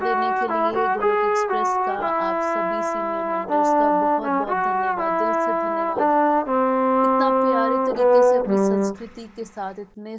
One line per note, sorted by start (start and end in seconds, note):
0.00 0.49 F#4
0.49 0.74 E4
0.74 0.99 F#4
1.01 1.49 G#4
1.49 1.99 F#4
2.01 3.48 E4
3.48 4.22 D4
4.22 4.47 C#4
4.48 4.97 F#4
4.97 5.96 E4
5.98 6.46 D4
6.46 7.94 C4
7.95 8.45 B3
8.45 8.94 G3